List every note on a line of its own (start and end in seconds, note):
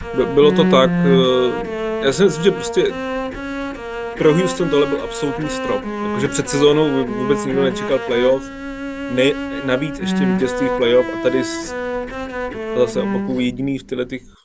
0.01 0.41 A#3
0.41 0.83 F#3
0.83 1.24 F3
1.24 1.65 A#3
1.65 2.07 A3
2.10 2.89 A#3
2.89 3.30 C4
3.34 3.75 C#4
3.75 4.16 A#3
4.20 4.59 C4
4.59 4.99 C#4
4.99 5.41 A#3
5.42 5.83 C4
5.83 6.24 G#3
6.26 6.45 C#4
6.45 6.66 B3
6.68 7.07 A#3
7.07 7.48 G#3
7.52 7.70 F#3
7.70 7.91 G#3
7.91 8.11 A#3
8.11 8.32 B3
8.32 9.99 C#4
10.00 10.41 F#3
10.41 10.82 B3
10.82 11.65 E4
11.66 12.08 B3
12.10 12.30 C4
12.30 12.51 B3
12.53 12.93 A3
12.93 13.35 G3